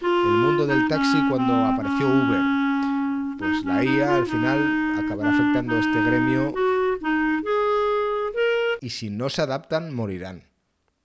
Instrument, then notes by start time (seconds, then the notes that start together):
clarinet
0.01 F4
0.66 D#4
0.90 C#4
1.35 C4
1.80 C#4
3.38 D#4
3.62 C#4
3.83 D#4
4.06 F4
4.26 D#4
5.19 D4
5.64 D#4
6.52 F#4
7.00 D#4
7.43 G#4
8.33 A#4